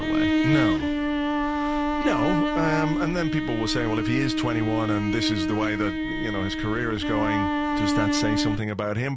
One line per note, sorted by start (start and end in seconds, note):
0.00 0.78 D#4
0.80 3.13 D4
3.15 7.01 D#4
7.01 8.57 D4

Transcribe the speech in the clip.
away. No. No. Um, and then people will say, well, if he is 21 and this is the way that, you know, his career is going, does that say something about him?